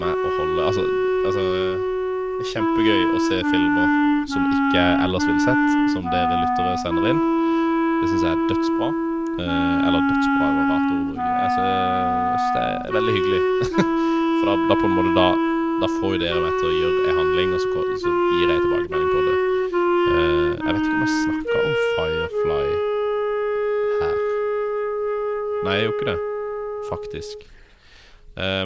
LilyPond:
\new Staff \with { instrumentName = "clarinet" } { \time 4/4 \tempo 4 = 70 fis'2. e'4 | d'4 cis'4 d'4 b4 | e'2. cis'4~ | cis'4 b2 fis'4 |
e'2. fis'4~ | fis'4 f'4 fis'4 f'4 | dis'4 ais'4 gis'2~ | gis'1 | }